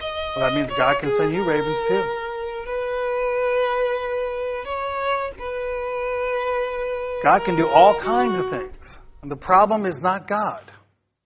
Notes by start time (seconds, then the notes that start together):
0.00 D#5
0.69 C#5
1.04 G#4
1.33 A#4
2.65 B4
4.65 C#5
5.38 B4
7.35 A#4
8.02 F#4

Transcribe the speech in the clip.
Well, that means God can send you ravens too. God can do all kinds of things. And the problem is not God.